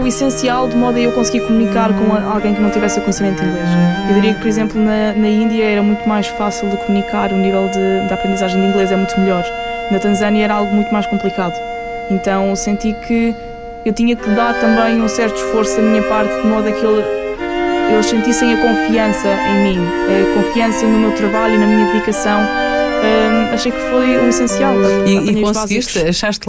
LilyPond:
<<
  \new Staff \with { instrumentName = "violin" } { \time 4/4 \tempo 4 = 76 dis''2. f''4 | g''2 f''2~ | f''1~ | f''1~ |
f''2 g''4 dis''4~ | dis''2 f''4 g''4 | a''4 ais''2 a''4 | g''4 f''4 dis''4 d''4 | }
  \new Staff \with { instrumentName = "violin" } { \time 4/4 ais'1~ | ais'1~ | ais'1~ | ais'1~ |
ais'2 d''4 c''4~ | c''2 ais'2 | c''4 ais'4 c''2 | d''2 c''4 b'4 | }
  \new Staff \with { instrumentName = "viola" } { \time 4/4 g'2. d'4 | dis'2 d'2~ | d'1~ | d'1~ |
d'2 g'2~ | g'4 gis'4 f'4 dis'4~ | dis'4 f'4 c'4 f'4 | d'2 dis'8 f'8 g'4 | }
  \new Staff \with { instrumentName = "cello" } { \time 4/4 dis2 g4 ais4 | dis8 f8 g8 dis8 ais2~ | ais1~ | ais1~ |
ais2 b4 c'4~ | c'2 d'4 dis'4 | c'4 d'4 e'4 f'4 | b2 c'4 g4 | }
>>